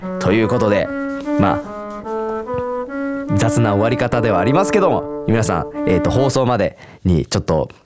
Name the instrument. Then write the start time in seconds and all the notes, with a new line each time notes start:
bassoon
0.01 F#3
0.40 B3
0.82 C#4
1.23 D4
1.64 G#3
2.03 A3
2.44 B3
2.87 C#4
3.26 D4
4.09 D3
5.72 D4